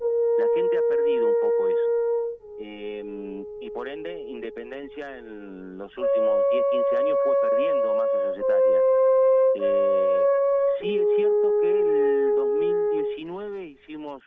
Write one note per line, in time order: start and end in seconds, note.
0.00 2.39 A#4
2.39 5.98 G#4
5.98 8.38 C#5
8.38 9.58 C5
9.58 10.78 C#5
10.81 13.21 G#4